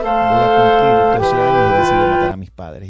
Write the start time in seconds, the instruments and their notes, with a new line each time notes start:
0.00 bassoon A3, clarinet A4, oboe C5, flute F5
1.17 bassoon E3, clarinet G4, oboe B4, flute G5
1.75 clarinet F4